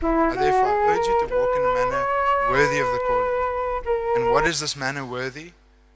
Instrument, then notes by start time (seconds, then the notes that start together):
flute
0.01 E4
0.35 F#4
0.64 G#4
0.94 A#4
1.30 B4
1.90 C#5
2.54 B4
3.85 A#4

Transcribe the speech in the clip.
I therefore I urge you to walk in a manner worthy of the calling. And what is this manner worthy?